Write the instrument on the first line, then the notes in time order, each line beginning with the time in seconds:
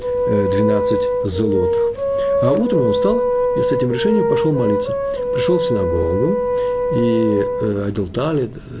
horn
0.00 B4
1.32 A#4
1.95 C#5
2.60 B4
3.88 A#4
4.53 B4
4.84 C#5
5.16 B4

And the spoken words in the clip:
э, 12 золотых. А утром он встал и с этим решением пошел молиться. Пришел в синагогу и э, одел тали,